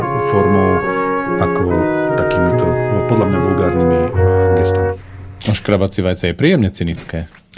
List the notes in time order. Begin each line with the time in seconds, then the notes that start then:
0.00 C#3 F4 G#4 C#5
0.82 F#3 C#4 A#4
1.26 F3 G#4
1.67 D#3 D#4 F#4 B4
2.07 C#3 A#4
2.50 B2 G#4
3.30 C#3 C#4 F4
3.71 B3
4.11 F#2 A#3 C#4 F#4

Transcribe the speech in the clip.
formou ako takýmito, podľa mňa, vulgárnymi gestami. No škrabací vajce je príjemne cynické.